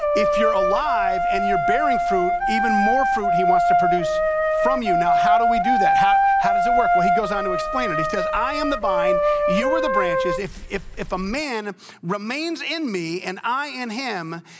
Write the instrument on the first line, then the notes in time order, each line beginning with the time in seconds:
flute
0.00 D5
0.83 F5
2.39 G5
3.21 F5
3.99 D#5
4.84 F5
5.63 G5
6.42 F5
7.21 D#5
8.81 D5
9.61 C5